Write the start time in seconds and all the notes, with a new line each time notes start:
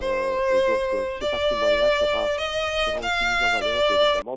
0.01 C5
1.20 D5
2.38 D#5
3.02 F5
3.61 D5